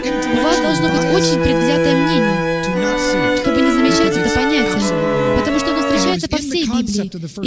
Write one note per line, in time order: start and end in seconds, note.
0.00 0.67 B3
0.00 0.67 D#4
0.00 3.75 B4
0.00 1.39 G5
0.67 2.71 E3
0.67 2.72 E4
1.39 2.75 G#5
2.71 3.39 B3
2.71 3.42 D4
2.71 3.43 F#5
3.43 4.11 C#4
3.43 4.09 E4
3.43 4.11 E5
3.75 4.78 A4
4.09 5.45 D4
4.09 4.79 D4
4.09 4.79 F#5
4.80 5.48 G#3
4.80 5.47 B4
4.80 6.14 E5
5.47 6.14 A#3
5.47 6.14 C#4
5.47 6.14 C#5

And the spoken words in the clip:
У вас должно быть очень предвзятое мнение, чтобы не замечать это понятие, потому что оно встречается по всей Библии.